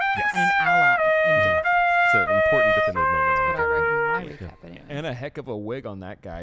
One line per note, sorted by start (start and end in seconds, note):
0.00 0.16 G5
0.16 0.32 G#5
0.34 0.65 G5
0.65 0.97 F5
0.97 1.62 D#5
1.63 2.26 F5
2.26 2.92 D#5
2.95 3.57 C5
3.57 4.22 A#4